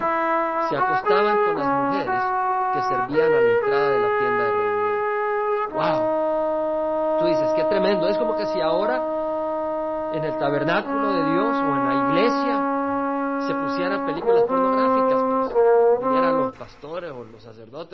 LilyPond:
\new Staff \with { instrumentName = "trombone" } { \time 4/4 \tempo 4 = 116 e'4. fis'8 gis'4 cis'4 | fis'2 ais'4 gis'4~ | gis'2. dis'4~ | dis'1~ |
dis'1~ | dis'4 cis'2.~ | cis'2.~ cis'8 ais8 | c'2 ais4 c'4 | }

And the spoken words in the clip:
Se acostaban con las mujeres que servían a la entrada de la tienda de reunión. ¡Wow! Tú dices, qué tremendo. Es como que si ahora en el tabernáculo de Dios o en la iglesia se pusieran películas pornográficas, pues. Vinieran los pastores o los sacerdotes